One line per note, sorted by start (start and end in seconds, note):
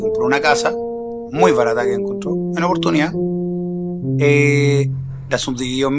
0.00 0.43 A3
0.43 1.33 A#3
1.36 1.80 A3
1.80 2.23 G3
2.23 2.66 F3
2.66 3.11 E3
3.12 4.01 F3
4.01 4.90 C3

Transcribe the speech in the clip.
compró una casa, muy barata que encontró, en oportunidad, eh, la subdividió en